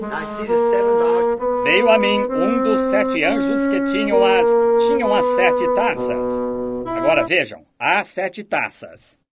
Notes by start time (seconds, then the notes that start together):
0.00 G#3
0.46 A#3
1.38 B3
2.28 C4
3.20 C#4
4.10 A#3
5.00 B3
5.94 B2
6.85 E4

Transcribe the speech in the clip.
Now you see the seven vials. Veio a mim um dos sete anjos que tinham as tinham as sete taças. Agora vejam, há sete taças.